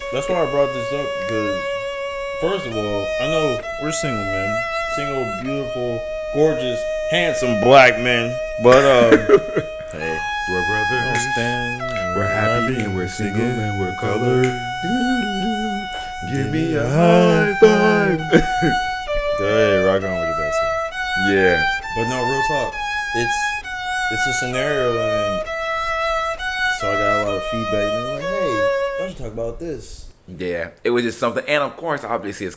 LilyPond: \new Staff \with { instrumentName = "violin" } { \time 4/4 \tempo 4 = 66 cis''2. dis''4 | e''2 dis''2~ | dis''2. gis''4~ | gis''4 e''4 fis''2~ |
fis''2. g''4 | fis''4 d''4 e''4 fis''8 g''8 | a''4 gis''4 fis''4 dis''4 | e''4 fis''8 e''8 dis''4 cis''4 | }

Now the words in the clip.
That's why I brought this up because, first of all, I know we're single men, single, beautiful, gorgeous, handsome black men. But um, don't brothers. stand. We're happy and we're single singing, and we're colored. colored. Do-do-do-do. Give me me a a high five. Go ahead, rock on with your best. self. yeah, But no, real talk. It's it's a scenario, and so I got a lot of feedback, and they were like, "Hey, y'all should talk about this." Yeah, it was just something, and of course, obviously, it's